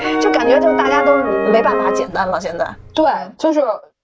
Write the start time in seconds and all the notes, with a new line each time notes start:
0.00 D#4 F#4 A#4 F#5
0.39 C4 D#4 G#4 G#5
0.65 F#5
0.84 C#4 F5
1.23 G3 A#4 D#5
1.65 G#3 C4 G#4